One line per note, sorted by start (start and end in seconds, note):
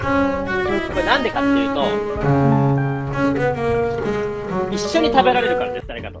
0.02 0.47 C#4
0.47 0.68 F#4
0.68 0.91 E4
0.93 1.35 D#4
1.35 1.79 C#4
1.80 2.22 G#3
2.22 3.12 C#3
3.13 3.35 C#4
3.36 3.55 B3
3.55 4.00 A#3
4.04 4.49 G#3
4.50 4.71 F#3
4.71 4.93 G#3
4.93 5.16 A#3
5.16 5.36 F#3
5.36 5.80 B3